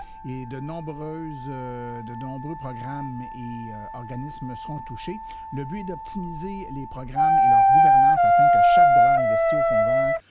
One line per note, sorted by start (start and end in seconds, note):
0.00 7.12 A5
7.15 8.16 G5
8.16 9.16 F5
9.16 10.18 E5